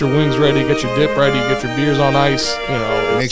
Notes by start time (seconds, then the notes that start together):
0.00 D#4 G4 A#4 D#5
0.80 G#3 G#4 C5
1.21 D5 F5
1.59 D#4 A#4 D#5 G5
2.42 A#3 D5 F5
2.84 G#4